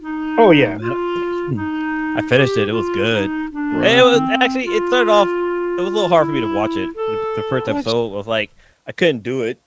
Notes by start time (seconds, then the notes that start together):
0.00 D#4
0.80 F4
1.53 D#4
2.34 G4
2.70 F4
3.10 D#4
3.51 D4
3.87 C4
4.63 F4
6.16 E4
6.94 A4